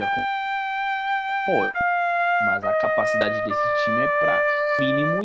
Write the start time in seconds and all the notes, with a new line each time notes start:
0.00 G5
1.74 F5
2.62 D#5
3.49 D5